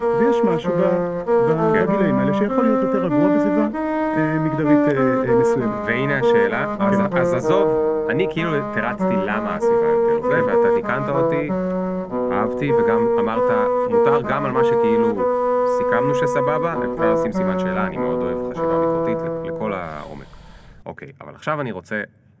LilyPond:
\new Staff \with { instrumentName = "bassoon" } { \time 4/4 \tempo 4 = 97 ais4 f4 ais8 a8 g4 | c'4 d'4 dis'4. d'8 | c'8 ais8 gis4 ais8 gis8 g8 f8 | dis4. gis4 fis8 gis8 ais8~ |
ais8 b8 ais8 gis8 e8 fis4 b,8~ | b,8 ais4 b4 ais8 gis8 ais8~ | ais8 b2~ b8 b,8 e8 | fis4 b,4 e2 | }